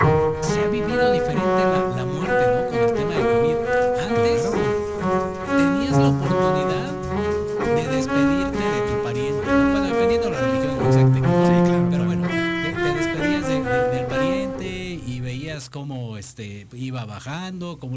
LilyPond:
\new Staff \with { instrumentName = "double bass" } { \time 4/4 \tempo 4 = 132 dis4 gis4 b4 fis4~ | fis4 b4 ais8 gis8 ais4 | b4 ais4 gis4 fis4 | cis'4 cis8. fis2 gis16~ |
gis8. ais8 c'8 cis'4 gis4~ gis16~ | gis8. cis'4 ais4 c'4 c16~ | c8. f2~ f16 e'4 | f'8 e'8 d'8 c'8 b4 c'4 | }